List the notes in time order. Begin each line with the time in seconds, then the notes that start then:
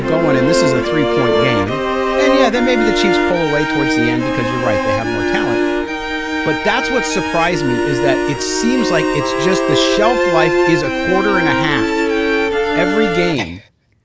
0.00 A3 C4 F4 C5
0.82 A#3 D5
1.25 A3
1.48 D4
1.65 C4 G4 C5 D#5
2.52 D4 F4 A#4 F5
3.32 D#4 G5
4.18 C4 C5 G#5
5.02 D4 F4 A#4
5.85 D#4 G5
7.10 G#5
7.49 D4 F4 A#5
8.36 D#4 F#4
8.74 C5
9.19 E4 G4
9.99 F4 A5
10.82 C4 E4 G5
11.24 A#4
11.67 C#4 A4 A5
12.09 G5
12.51 D4 F5